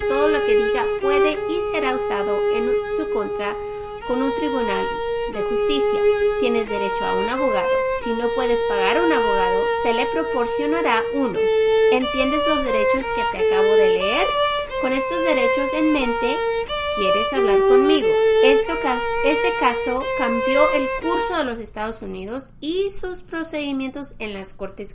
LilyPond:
\new Staff \with { instrumentName = "violin" } { \time 4/4 \tempo 4 = 90 gis'4. g'8 gis'2~ | gis'2 ais'2 | gis'2 ais'4 c''4 | ais'1~ |
ais'4 a'4 d''4 c''8 ais'8 | a'4 d''4 c''2 | ais'4 d''4 g'4 a'4 | ais'2 c''4. ais'8 | }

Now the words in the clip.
Todo lo que diga puede y será usado en su contra con un tribunal de justicia. Tienes derecho a un abogado. Si no puedes pagar un abogado, se le proporcionará uno. ¿Entiendes los derechos que te acabo de leer? Con estos derechos en mente, ¿Quieres hablar conmigo? este caso cambió el curso de los Estados Unidos y sus procedimientos en las cortes